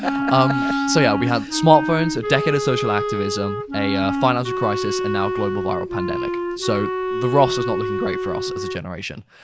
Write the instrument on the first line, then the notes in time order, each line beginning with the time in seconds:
clarinet
0.00 C#4
1.47 D#4
2.19 G#4
3.67 C#4
4.41 F#4
5.87 F4
6.59 F#4